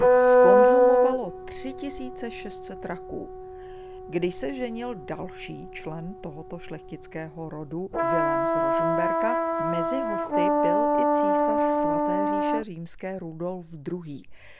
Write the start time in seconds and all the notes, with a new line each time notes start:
0.00 B3
1.15 F#4
7.94 E4
10.29 D4